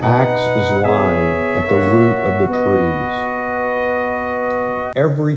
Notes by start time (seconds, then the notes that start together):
0.00 B2 D#4 B4 F#5
0.82 B3 G#4 C#5 E5
1.66 A#3 F#4
2.47 B3 B4 D#5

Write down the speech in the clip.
axe is lying at the root of the trees. Every